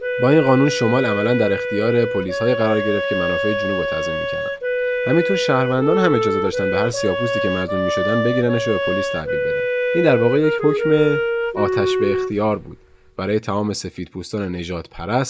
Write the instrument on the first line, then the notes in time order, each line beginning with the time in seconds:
clarinet
0.00 B4
2.28 C#5
4.60 B4
5.77 A4
6.52 B4
6.92 C#5
7.67 D5
8.45 C#5
9.25 B4
10.41 A#4
10.59 G#4
10.78 A#4
11.53 F#4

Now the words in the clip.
با این قانون شمال عملا در اختیار پلیس های قرار گرفت که منافع جنوب رو تضمین می‌کردن. همینطور شهروندان هم اجازه داشتن به هر سیاپوستی که مزنون می‌شدن بگیرنش و به پلیس تحویل بدن. این در واقع یک حکم آتش به اختیار بود برای تمام سفیدپوستان نجات